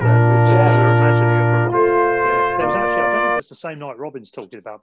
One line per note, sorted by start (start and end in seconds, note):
0.00 1.71 A#2
0.00 1.71 D4
0.00 2.59 F4
0.00 1.71 A#4
1.71 2.58 A3
1.71 3.40 F4
1.71 2.59 C5
2.59 3.40 A#3
2.59 3.40 A#4
2.59 3.40 D5